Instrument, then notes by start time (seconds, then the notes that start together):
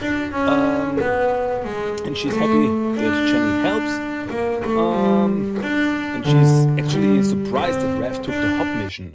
double bass
0.00 D4
0.31 C#4
1.00 B3
1.64 G#3
2.31 A3
2.96 D4
4.29 A#3
4.64 A3
4.92 G3
5.62 D4
6.25 D3
6.91 G3
7.61 C4
8.28 D4